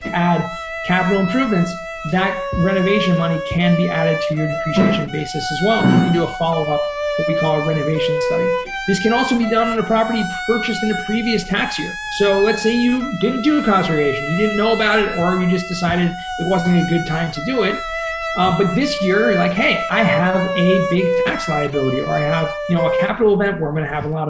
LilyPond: \new Staff \with { instrumentName = "violin" } { \time 4/4 \tempo 4 = 83 e''2. cis''4~ | cis''4 d''4 e''4 fis''4~ | fis''4 d''2 b'4 | g''4 e''8 fis''2~ fis''8 |
gis''2 e''2~ | e''2 fis''2 | e''2 d''4 e''8 d''8 | cis''4 b'8 e''8 d''4. c''8 | }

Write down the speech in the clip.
you add capital improvements, that renovation money can be added to your depreciation basis as well. You can do a follow up, what we call a renovation study. This can also be done on a property purchased in a previous tax year. So let's say you didn't do variation, you didn't know about it, or you just decided it wasn't a good time to do it. Uh, but this year, like, hey, I have a big tax liability, or I have, you know, a capital event where I'm going to have a lot